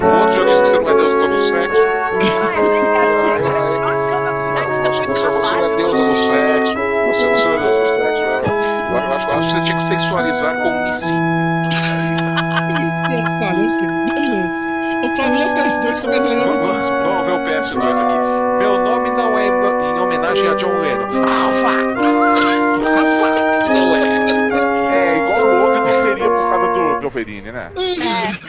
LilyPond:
<<
  \new Staff \with { instrumentName = "trumpet" } { \time 4/4 \tempo 4 = 71 fis'4 cis''2 c''4 | cis''2. dis''4 | e''4 fis''4 gis''2 | fis''4 gis''2.~ |
gis''2. fis''4~ | fis''4 d''2.~ | d''4 dis''4 f''4 g''4 | gis''4 f''2 cis''4 | }
  \new Staff \with { instrumentName = "horn" } { \time 4/4 cis'4 fis'4 a'4 gis'4~ | gis'4. fis'8 gis'8 a'4. | gis'4 cis''8 b'2~ b'8~ | b'1~ |
b'2. cis''4~ | cis''4 b'2.~ | b'4 c''4 ais'2 | gis'4. ais'8 c''4 ais'4 | }
  \new Staff \with { instrumentName = "trombone" } { \time 4/4 a8 b8 cis'4 fis'8 e'8 dis'4 | e'4. dis'8 e'4 fis'4 | e'4. dis'8 e'2~ | e'8 dis'8 e'2.~ |
e'2 d'4 cis'4~ | cis'4 fis'2. | g'2 f'4 dis'4~ | dis'4 cis'4 c'4 f'4 | }
  \new Staff \with { instrumentName = "tuba" } { \time 4/4 fis8 gis8 a8 gis8 a8 fis8 gis4 | cis2 cis'4 c'4 | cis'8 b8 a4 gis8 fis8 e4 | b4 e2. |
e'2 b4 ais4~ | ais4 b2. | g4 c'4 d'4 dis'4 | c'4 cis'4 a4 ais4 | }
>>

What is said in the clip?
O outro já disse que você não é deusa do sexo. Ah, eu nem quero ser, cara. deusa do Não, sexo, dá você, muito você, você não é trabalho, deusa do sexo. Você, você não é deusa do sexo. Eu, eu acho, eu acho que você tinha que sexualizar com o Nissin, Elba. Aí, Isso é falha, ok, beleza. O problema é o PS2 que é mais legal de vamos, vamos ver o PS2 aqui. Meu nome não é em, em homenagem a John Lennon. Ava! Ava! Que não é. É, igual o Logan não seria por causa do Wolverine, né?